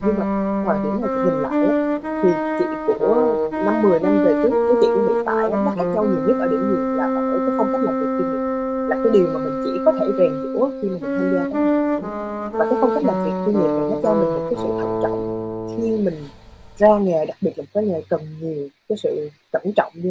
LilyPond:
\new Staff \with { instrumentName = "bassoon" } { \time 4/4 \tempo 4 = 120 g2 c'4 d'4 | dis'2 dis4 dis'4 | d'4 ais4. a8 g8 f8 | c'1~ |
c'1~ | c'2 cis'4 d'4 | gis4 a4 fis4 d4 | e4 a,2. | }